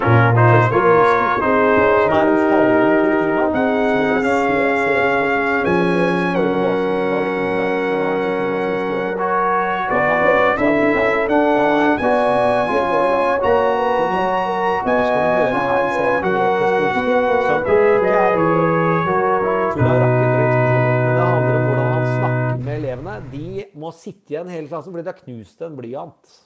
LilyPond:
<<
  \new Staff \with { instrumentName = "trumpet" } { \time 4/4 \tempo 4 = 85 ais'8 c''8 cis''4 c''4 ais'4~ | ais'4 fis''4 f''2 | gis''4 fis''2.~ | fis''4 cis''4 d''4 e''4 |
fis''4 gis''2 ais''4~ | ais''4 gis''2 fis''4~ | fis''4 e''8 dis''8 cis''2 | b'1 | }
  \new Staff \with { instrumentName = "horn" } { \time 4/4 f'4 ais'4 gis'4 g'4~ | g'4 gis'2.~ | gis'4 ais'2.~ | ais'2 b'4 a'4~ |
a'4 d''4 cis''4. b'8 | cis''8 ais'8 dis''4 cis''8 b'8 ais'4 | b'2. ais'4 | fis'1 | }
  \new Staff \with { instrumentName = "trombone" } { \time 4/4 cis'8 dis'8 f'4 dis'2~ | dis'2 cis'2~ | cis'1~ | cis'4 fis'2 e'4 |
d'4 fis'4 f'4 fis'4~ | fis'2 f'4 fis'4~ | fis'4 gis'2 fis'8 e'8 | dis'1 | }
  \new Staff \with { instrumentName = "tuba" } { \time 4/4 ais,4 ais4 c'8 cis'8 dis'4~ | dis'4 c'4 cis'2 | f4 fis2.~ | fis2 b8 cis'8 d'8 cis'8 |
d'4 b4 cis'4 ais4 | fis4 b4 cis'4 fis4 | b8 ais8 gis8 fis8 e4 fis4 | b,1 | }
>>